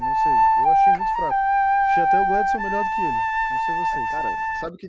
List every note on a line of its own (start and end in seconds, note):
0.00 0.64 A5
0.64 0.96 G5
0.99 1.14 A5
1.14 1.29 A#5
1.29 2.57 G5
2.57 4.67 A5